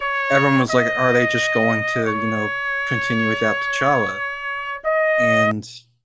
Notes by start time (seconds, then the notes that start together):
0.00 C#5
0.68 D#5
2.05 C#5
4.84 D#5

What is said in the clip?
everyone was like, Are they just going to, you know, continue without T'Challa? And